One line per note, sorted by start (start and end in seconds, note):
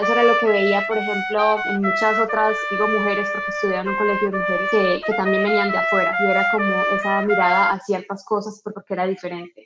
0.01 0.46 D5
0.46 0.90 E5
0.90 1.36 F#5
1.37 1.56 G5
1.56 1.79 F#5
1.82 2.28 E5
2.28 3.85 D5
3.85 4.30 C5
4.32 5.00 D5
5.02 5.11 D#5
5.11 5.22 F5
5.24 5.46 D#5
5.46 5.68 F5
5.68 6.12 E5
6.12 6.58 F5
6.58 7.02 D5
7.02 7.25 D#5
7.28 7.74 F5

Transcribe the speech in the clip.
Eso era lo que veía, por ejemplo, en muchas otras, digo mujeres porque estudiaban en un colegio de mujeres, que, que también venían de afuera y era como esa mirada a ciertas cosas porque era diferente.